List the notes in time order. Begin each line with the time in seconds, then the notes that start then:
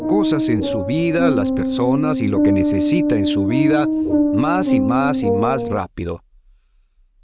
0.00 D#4
0.61 C#4
1.16 C4
2.33 D4
3.47 D#4
4.09 D4
4.64 C4
5.22 A#3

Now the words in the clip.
cosas en su vida, las personas y lo que necesita en su vida más y más y más rápido.